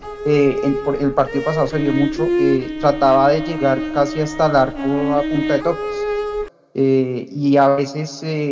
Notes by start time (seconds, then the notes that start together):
0.02 G#4
1.26 A#4
1.71 D#4
2.16 F4
2.60 D#4
4.75 C#4
5.17 D#4
5.60 G#4